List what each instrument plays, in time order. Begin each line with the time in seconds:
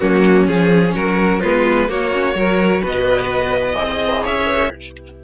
0.00 cello F#3, viola A#3, violin C#4 F#4
0.47 cello F3, viola C#4, violin G#4
0.94 cello F#3, violin F#4 A#4
1.40 cello G#3, viola B3, violin F4 B4
1.88 viola A#3, cello A#3, violin F#4 C#5
2.12 viola C#4
2.34 cello F#3, viola F#4, violin A#4
2.81 cello B3, violin B4 D#5
3.77 cello C4, viola G#4, violin D#5
4.23 cello C#4, violin C#5 E5